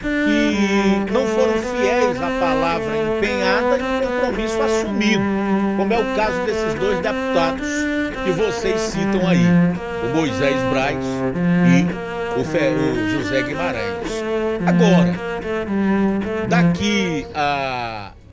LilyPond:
\new Staff \with { instrumentName = "cello" } { \time 4/4 \tempo 4 = 111 d'4 g4 a4 b4 | c'4 a4 b4 c'8 b8 | a4 g2 c'8 b8 | a8 b8 c'4 d'4 c'8 ais8 |
a8 g8 f4 ais4 c'4 | c4 f4 ais4 dis4 | dis'8 d'8 c'8 ais8 a4 f4 | ais8 a8 g4 a8 f8 ais4 | }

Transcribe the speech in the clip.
que não foram fiéis à palavra empenhada e o compromisso assumido, como é o caso desses dois deputados que vocês citam aí, o Moisés Braz e o, Fe, o José Guimarães. Agora, daqui a